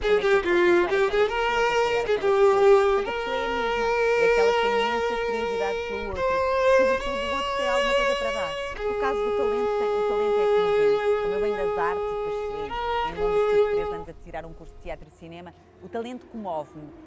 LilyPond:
\new Staff \with { instrumentName = "violin" } { \time 4/4 \tempo 4 = 137 gis'8 g'8 f'4 g'8 gis'8 ais'4~ | ais'8. gis'16 g'2 ais'4~ | ais'1~ | ais'2 c''2 |
cis''1 | gis'1~ | gis'1~ | gis'4 ais'4 gis'2 | }